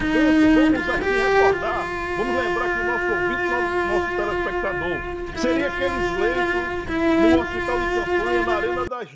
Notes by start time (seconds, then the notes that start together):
0.00 D#4
0.75 F4
1.01 G4
1.53 F4
5.35 E4
5.60 F4
6.88 E4
7.38 F4